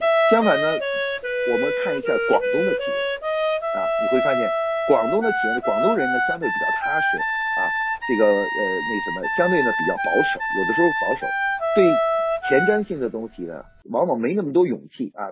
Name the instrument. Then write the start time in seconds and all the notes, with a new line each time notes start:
clarinet
0.01 E5
0.40 D#5
0.80 C#5
1.23 B4
2.03 A#4
2.40 B4
2.79 C#5
3.21 D#5
3.61 E5
5.20 F#5
5.61 E5
5.97 F#5
6.41 A5
6.81 G5
7.17 A5
8.00 A#5
9.21 A5
9.96 G5
10.39 A5
11.20 G5
11.59 E5
12.41 F#5